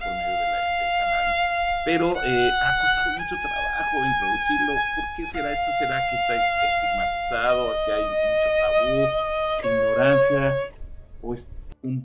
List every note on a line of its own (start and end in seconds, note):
0.00 2.14 F5
2.14 3.19 F#5
3.19 5.33 G#5
5.34 7.48 F5
7.48 9.62 D#5
9.62 10.69 C#5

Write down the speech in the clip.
por medio del cannabis, pero eh, ha costado mucho trabajo introducirlo. ¿Por qué será esto? ¿Será que está estigmatizado, que hay mucho tabú, ignorancia o es un